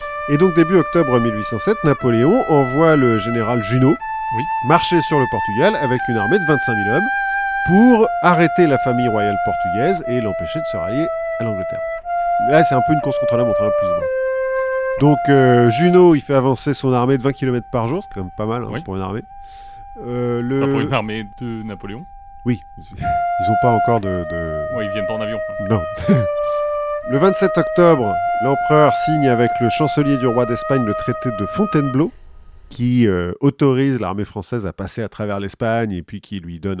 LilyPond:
\new Staff \with { instrumentName = "flute" } { \time 4/4 \tempo 4 = 60 d''2 e''2 | a''2 g''2 | f''2 e''2 | f''4 d''4 c''4 f''4 |
g''1~ | g''2. f''4 | dis''2 d''4 dis''4 | f''2 dis''2 | }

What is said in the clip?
Et donc, début octobre 1807, Napoléon envoie le général Junot Oui. marcher sur le Portugal avec une armée de 25 000 hommes pour arrêter la famille royale portugaise et l'empêcher de se rallier à l'Angleterre. Là, c'est un peu une course contre la montre, hein, plus ou moins. Donc, euh, Junot, il fait avancer son armée de 20 km par jour, c'est quand même pas mal hein, Oui. pour une armée. Euh, le... Pour une armée de Napoléon. Oui, ils n'ont pas encore de. de- Ouais, ils viennent pas en avion. Non. le 27 octobre, l'empereur signe avec le chancelier du roi d'Espagne le traité de Fontainebleau, qui euh, autorise l'armée française à passer à travers l'Espagne et puis qui lui donne